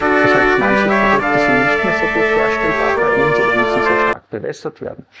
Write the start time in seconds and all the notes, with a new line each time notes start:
0.00 D4 F#4 A4 D5
0.59 G3 G4 B4
0.88 C#5 E5
1.19 D3 A4 D5 F5
1.77 A3 E5
2.38 C#5
2.69 G4
2.94 A#3 F4 D5
3.56 A3
3.85 C5